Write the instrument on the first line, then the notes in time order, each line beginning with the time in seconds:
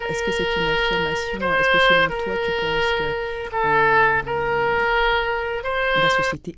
oboe
0.00 A#4
1.40 C5
2.09 A#4
3.52 A4
4.25 A#4
5.63 C5